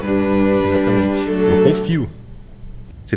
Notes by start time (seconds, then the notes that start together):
0.00 G2 D4 B4
0.07 G3
0.65 G3
1.24 F#3 A3 A4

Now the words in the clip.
Exatamente. Eu confio. Você